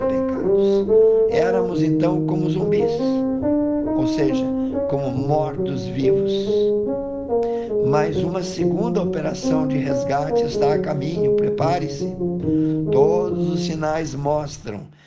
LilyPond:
\new Staff \with { instrumentName = "tuba" } { \time 4/4 \tempo 4 = 140 c'4 g4 a4 ais4 | dis2 gis8 ais8 c'4 | d'4 dis'4 c'4 cis'4 | cis4 fis4 g4 gis4 |
cis'4 ais4 gis4 fis4 | f4 fis4 c'4 cis'4 | ais8 gis8 fis4 gis4 cis4 | fis8 f8 dis4 gis4 f4 | }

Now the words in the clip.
pecados. Éramos então como zumbis, ou seja, como mortos vivos. Mas uma segunda operação de resgate está a caminho, prepare-se. Todos os sinais mostram